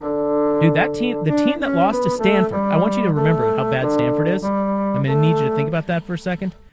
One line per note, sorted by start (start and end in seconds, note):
0.00 1.26 D3
1.26 1.58 D4
1.59 1.90 C#4
1.90 2.18 B3
2.18 2.49 A3
2.51 3.14 G3
3.15 3.78 A3
3.79 4.41 D3
4.41 5.04 G3
5.06 5.69 A3